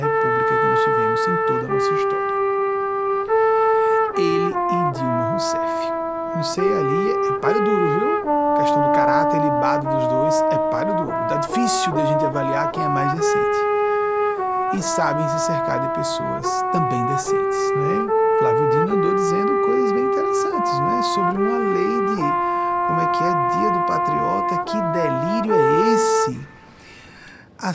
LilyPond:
\new Staff \with { instrumentName = "trombone" } { \time 4/4 \tempo 4 = 73 a'2 g'2 | a'4 g'8 f'8 e'2 | g'4 gis'4 d'2 | dis'4. e'8 fis'8 dis'8 e'8 fis'8 |
gis'4. fis'8 e'2 | fis'4 g'4 a'4 g'4~ | g'4 f'4 g'4 f'4~ | f'2 e'4 a'4 | }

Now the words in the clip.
República que nós tivemos em toda a nossa história. Ele e Dilma Rousseff. Não sei, ali é, páreo duro, viu? A questão do caráter libado dos dois é páreo duro. Dá difícil de a gente avaliar quem é mais decente. E sabem se cercar de pessoas também decentes, não é? Flávio Dino andou dizendo coisas bem interessantes, não é? Sobre uma lei de como é que é Dia do Patriota, que delírio é esse? A